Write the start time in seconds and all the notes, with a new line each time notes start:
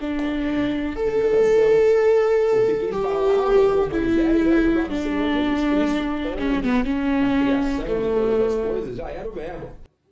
0.00 D4
0.95 A4
2.92 G4
3.91 E4
4.89 D4
6.38 C#4
6.63 B3
6.84 C#4
7.87 A3